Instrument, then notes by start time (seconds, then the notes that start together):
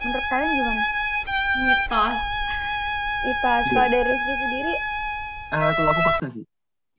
violin
0.00 G#5
1.26 G5
1.90 G#5
5.60 E5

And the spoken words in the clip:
Menurut kalian gimana? Mitos. Mitos. Iya. Kalau dari Rizky sendiri, Eh, kalau aku fakta sih.